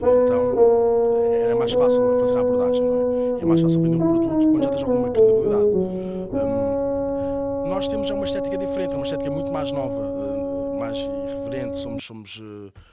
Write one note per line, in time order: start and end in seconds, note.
0.02 0.55 B3
0.55 1.70 A#3
1.70 3.42 B3
3.42 3.99 E3
3.99 4.28 E4
4.28 4.56 D#4
4.58 4.85 C#4
4.85 5.14 B3
5.14 5.42 A3
5.44 5.72 G#3
5.72 6.29 F#3
6.31 11.99 C#4